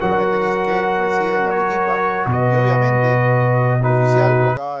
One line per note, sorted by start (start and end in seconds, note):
0.00 2.26 F#3
0.00 3.80 F#4
0.00 2.28 A#4
0.00 1.50 F#5
1.50 2.26 C#5
2.26 4.54 B2
2.26 3.79 B4
2.26 3.83 D#5
3.79 4.57 D#4
3.79 4.55 F#4
3.79 4.57 B4